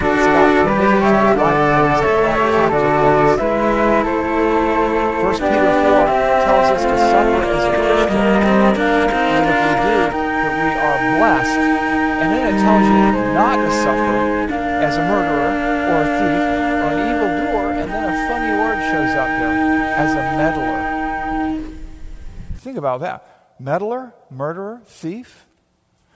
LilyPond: <<
  \new Staff \with { instrumentName = "flute" } { \time 4/4 \tempo 4 = 89 d''4. e''8 fis''4 e''4 | d''4 e''4 c''2 | d''4 e''4 f''4 d''4 | dis''4 f''2 g''4~ |
g''2~ g''8 ais''4 gis''8~ | gis''4. f''2~ f''8~ | f''2~ f''8 g''4.~ | g''1 | }
  \new Staff \with { instrumentName = "flute" } { \time 4/4 a'4 b'8 cis''8 d''4 cis''4 | a'4 b'4 a'2 | g'2 f'2 | ais'1~ |
ais'2.~ ais'8 c''8~ | c''4. ais'2~ ais'8~ | ais'1~ | ais'1 | }
  \new Staff \with { instrumentName = "cello" } { \time 4/4 fis'4 g'4 a'4. g'8 | fis'4 e'2. | d'4 c'2 ais8 a8 | ais8 c'8 d'8 dis'8 f'8 d'8 dis'4~ |
dis'1~ | dis'4. d'2~ d'8~ | d'2~ d'8 dis'4.~ | dis'1 | }
  \new Staff \with { instrumentName = "cello" } { \time 4/4 d'4 g4 d4 a4 | d4 gis4 a2 | b4 c'4 a4 ais4 | g4 ais8 c'8 d'8 ais8 dis'4~ |
dis'2~ dis'8 g4 gis8~ | gis4. ais2~ ais8~ | ais2~ ais8 dis'4.~ | dis'1 | }
>>